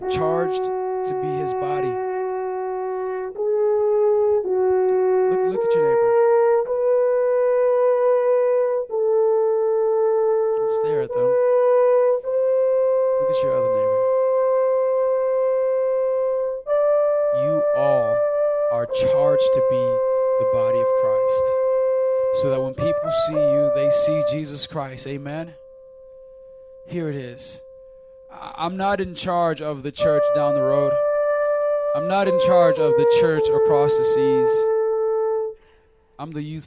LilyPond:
\new Staff \with { instrumentName = "horn" } { \time 4/4 \tempo 4 = 54 fis'2. gis'4 | fis'4 ais'4 b'2 | a'2 b'4 c''4~ | c''2. d''4~ |
d''4 c''2.~ | c''8 d''16 e''16 d''4 c''2~ | c''2. d''4~ | d''4 c''8 ais'8 a'2 | }